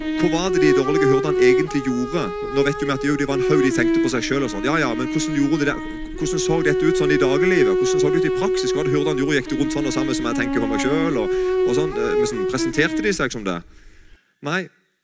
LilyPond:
\new Staff \with { instrumentName = "viola" } { \time 4/4 \tempo 4 = 146 dis'4 fis'4 g'4 fis'4 | gis'1 | fis'4 e'4 dis'2~ | dis'2. fis'4~ |
fis'1~ | fis'2. dis'4~ | dis'4 cis'2 fis'4~ | fis'4 gis'4 fis'8 e'8 dis'4 | }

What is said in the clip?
hva, var det de dårlige hyrdene egentlig gjorde? Nå vet vi at jo, de var en haug de tenkte på seg selv. Sånn. Ja, ja, men hvordan, de hvordan så dette ut sånn i dagliglivet? Hvordan så det ut i praksis? Hva var det hyrdene gjorde? Gikk de rundt sånn og sammen som jeg tenker på meg selv? Og, og sånn, eh, men sånn, Presenterte de seg som det? Nei,